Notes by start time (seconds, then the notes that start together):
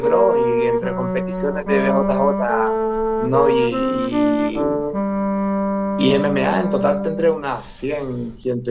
0.00 A#3
0.81 F#3
1.65 G3
2.47 A3
3.31 A#3
3.70 C4
4.10 D4
4.53 D3
4.92 G3